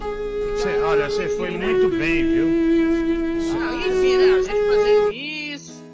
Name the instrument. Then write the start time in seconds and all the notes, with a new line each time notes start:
viola
0.01 G#4
1.61 F#4
1.91 E4
3.81 F#4
4.47 G#4